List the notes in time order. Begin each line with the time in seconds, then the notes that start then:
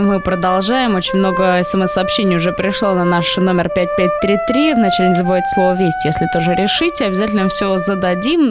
0.00 D5
1.06 C5
1.58 D5
2.59 C5
3.67 D5
4.18 E5
4.70 F5
5.23 G5
5.73 F#5
6.77 D5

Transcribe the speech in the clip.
Мы продолжаем. Очень много смс-сообщений уже пришло на наш номер 5533. Вначале не забывайте слово «Весть», если тоже решите. Обязательно все зададим.